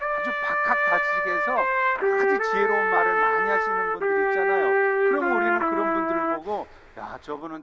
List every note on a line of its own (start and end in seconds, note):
0.00 1.57 D5
1.57 1.97 C5
2.01 2.39 G4
2.39 3.99 A4
4.00 5.20 G4
5.20 5.60 F4
5.61 6.41 E4